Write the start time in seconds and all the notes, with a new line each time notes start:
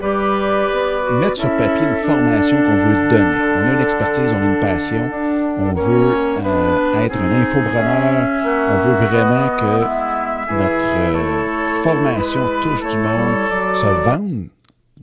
0.00 G3 G4 B4 D5
0.71 B3
1.02 F#4
1.36 C#4 E4 A4 E5
2.00 D4 F#5
3.37 D3
5.09 D4
5.74 A#3 C#4 C#5
6.41 B3 D4 B4
7.08 C4 D#4 G#4
7.75 C#4 E5
8.42 A#3 F#4
9.11 B3 D#5
9.79 G#3 E4 E5
10.46 E3 E4 G#4
11.12 A3 A4 C#5
12.13 G#3 B4
12.79 A3 A4 C#5
13.15 G3
13.49 F#3 F#4 D5